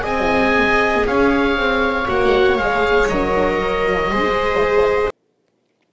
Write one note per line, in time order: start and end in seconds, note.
0.00 1.05 C4
0.00 2.03 G#4
0.00 1.04 D#5
0.00 1.07 G#5
1.06 1.56 C#4
1.06 4.11 C#5
1.06 2.08 F5
1.56 2.07 C4
2.07 2.58 A#3
2.07 2.58 F#4
2.07 2.57 F#5
2.57 3.08 G#3
2.57 3.10 G#4
2.57 3.08 F5
3.08 4.10 F#3
3.08 4.11 A#4
3.08 5.10 D#5
4.10 5.10 G#3
4.10 5.10 G#4
4.10 5.10 C5